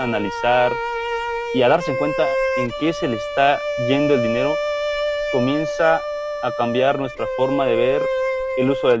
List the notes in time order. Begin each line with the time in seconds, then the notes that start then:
0.00 A#4
1.78 C5
2.69 D5
7.17 C5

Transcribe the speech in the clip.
a analizar y a darse cuenta en qué se le está yendo el dinero, comienza a cambiar nuestra forma de ver el uso del